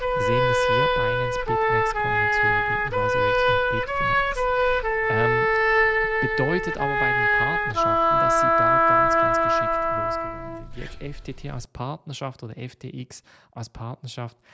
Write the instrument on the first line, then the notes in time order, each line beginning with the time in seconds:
oboe
0.00 B4
1.46 A4
1.94 G#4
2.92 B4
3.87 C#5
4.35 B4
4.83 A4
6.77 G#4
7.74 E4